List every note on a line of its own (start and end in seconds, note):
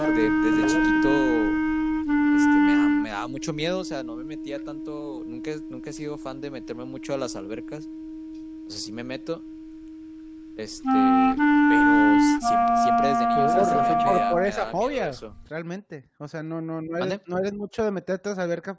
0.00 2.05 D#4
2.05 3.05 D4
3.05 10.81 D#4
10.83 11.35 C4
11.36 12.39 D4
12.41 14.48 A#3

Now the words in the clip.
desde chiquito, este, me, da, me daba mucho miedo, o sea, no me metía tanto, nunca, nunca he sido fan de meterme mucho a las albercas, o sea, sí me meto, este, pero siempre, siempre desde niño. por, esa fobia, realmente, o sea, no, no, no eres, no eres mucho de meterte a las albercas